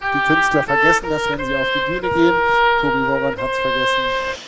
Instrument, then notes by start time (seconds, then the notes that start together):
oboe
0.01 G4
0.67 A4
1.03 A#4
1.38 C5
2.02 A#4
3.37 C5